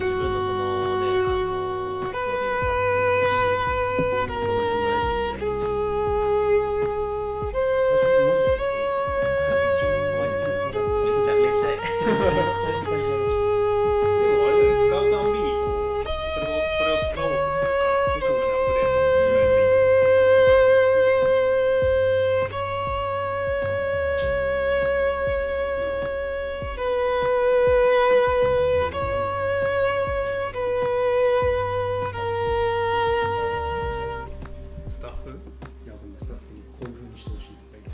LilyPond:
\new Staff \with { instrumentName = "violin" } { \time 4/4 \tempo 4 = 56 fis'2 b'2 | ais'4 gis'2 c''4 | cis''2 gis'4 ais'4 | gis'2. dis''4 |
cis''4 c''2.~ | c''4 cis''2.~ | cis''4 b'2 cis''4~ | cis''8 b'4. ais'2 | }